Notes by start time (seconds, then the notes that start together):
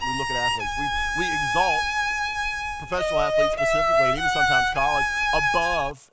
0.00 A#5
0.59 G#5
2.97 D#5
3.57 E5
4.17 F#5
4.74 G#5